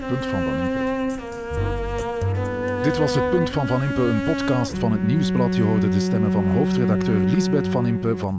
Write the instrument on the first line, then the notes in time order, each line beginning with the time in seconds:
cello
0.00 C4
1.18 A#3
2.35 B3
3.51 C#4
4.72 F#3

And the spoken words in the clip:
punt van Van Impe. Dit was het Punt van Van Impe, een podcast van het Nieuwsblad. Je hoorde de stemmen van hoofdredacteur Lisbeth Van Impe, van